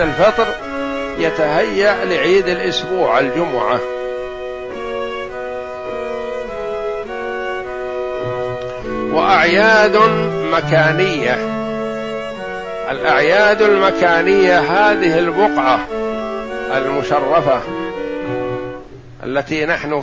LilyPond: <<
  \new Staff \with { instrumentName = "clarinet" } { \time 4/4 \tempo 4 = 102 fis''4 e''2. | dis''1 | cis''4 dis''2 e''4 | fis''4 dis''2 b'4 |
e''2 fis''4 e''4~ | e''4 fis''8 e''8 d''4 e''4 | fis''4 g''4 fis''4 e''4 | fis''8 e''8 d''4 cis''8 b'4. | }
  \new Staff \with { instrumentName = "violin" } { \time 4/4 dis''4 cis''4 b'4 cis''4 | b'1 | cis''4 b'2. | cis''4 b'2 fis'4 |
b'4. cis''8 d''4 cis''4~ | cis''2 b'4 a'4~ | a'2~ a'8 b'8 cis''4~ | cis''4. b'8 ais'4 fis'4 | }
  \new Staff \with { instrumentName = "viola" } { \time 4/4 ais'4 gis'2 fis'4~ | fis'1~ | fis'2. gis'4 | fis'2. dis'4 |
e'8 fis'8 g'4 a'2~ | a'4 ais'4 fis'8 g'8 fis'8 e'8 | d'4 e'4 d'4 a'8 g'8 | fis'2 e'8 d'4. | }
  \new Staff \with { instrumentName = "double bass" } { \time 4/4 dis'4 cis'4 gis4 ais4 | b1 | ais4 b4 ais4 gis4 | ais4 b4 b,4 a4 |
g4 e4 d4 a4~ | a4 fis4 b4 cis'4 | d'4 cis'4 d'4 a4 | ais4 b4 fis4 b,4 | }
>>